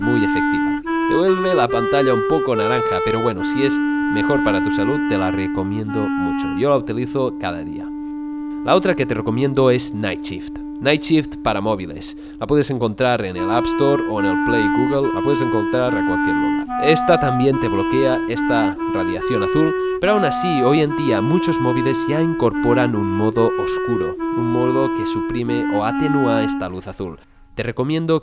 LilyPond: \new Staff \with { instrumentName = "clarinet" } { \time 4/4 \tempo 4 = 72 d'4 e'8 fis'8 g'4 a'4 | d'2. cis'4 | d'1~ | d'1 |
e'4 d'4 e'4 d'4 | b4 e'4 d'8 e'8 fis'4 | b4 e'2 d'8 e'8 | fis'4 e'4. d'8 cis'4 | }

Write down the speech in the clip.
muy efectiva. Te vuelve la pantalla un poco naranja, pero bueno, si es mejor para tu salud te la recomiendo mucho. Yo la utilizo cada día. La otra que te recomiendo es Night Shift. Night Shift para móviles. La puedes encontrar en el App Store o en el Play Google, la puedes encontrar a cualquier lugar. Esta también te bloquea esta radiación azul, pero aún así, hoy en día muchos móviles ya incorporan un modo oscuro, un modo que suprime o atenúa esta luz azul. Te recomiendo